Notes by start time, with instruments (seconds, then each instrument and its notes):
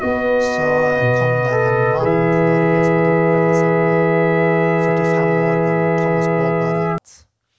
0.00 tuba B3, trombone F#4, horn B4, trumpet D#5
1.00 tuba B2
1.50 trombone A4
1.99 tuba E3, trombone G#4, trumpet E5